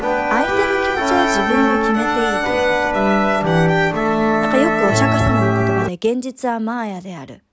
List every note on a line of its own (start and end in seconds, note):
0.00 0.49 B3
0.00 0.47 D4
0.00 0.96 B4
0.00 1.93 G5
0.47 0.97 E4
0.47 0.96 G4
0.96 1.46 C#4
0.96 1.47 E4
0.96 2.43 A4
1.47 1.95 A3
1.47 1.95 C#4
1.93 4.90 D4
1.93 2.44 D4
1.93 2.92 F#5
2.44 2.92 B3
2.44 3.42 B4
2.92 3.42 G3
2.92 3.43 E5
3.42 3.91 E3
3.42 3.92 G4
3.42 3.68 F#5
3.68 3.92 G5
3.92 4.90 A3
3.92 5.40 A4
3.92 5.88 E5
4.90 5.88 A2
4.90 5.88 C#4
5.40 5.88 G4